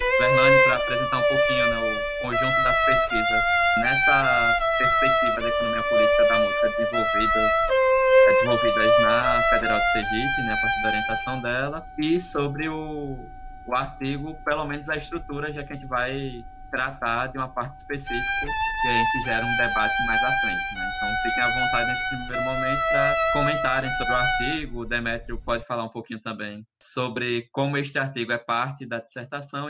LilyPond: \new Staff \with { instrumentName = "violin" } { \time 4/4 \tempo 4 = 78 c''4 d''2 e''4 | f''4 g''8 f''8 e''4 d''4~ | d''4 e''4 c''4 d''4 | e''8 f''8 g''2 fis''4~ |
fis''1~ | fis''2.~ fis''8 g''8 | a''4 g''2 fis''4~ | fis''4 e''2 fis''4 | }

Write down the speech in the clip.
Verlane, para apresentar um pouquinho né, o conjunto das pesquisas nessa perspectiva da economia política da música desenvolvidas é, desenvolvidas na Federal de Sergipe, né, a partir da orientação dela, e sobre o, o artigo, pelo menos a estrutura, já que a gente vai tratar de uma parte específica e a gente gera um debate mais à frente. Né? Então, fiquem à vontade nesse primeiro momento para comentarem sobre o artigo. O Demétrio pode falar um pouquinho também sobre como este artigo é parte da dissertação